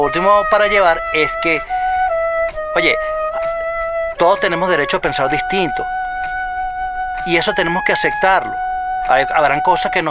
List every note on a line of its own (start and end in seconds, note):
0.01 0.83 D#5
0.83 1.66 E5
1.67 2.08 F#5
2.08 2.50 E5
2.53 3.31 D#5
3.31 4.14 E5
4.16 4.99 C#5
5.00 7.47 F#5
7.47 8.30 G#5
8.35 10.02 F#5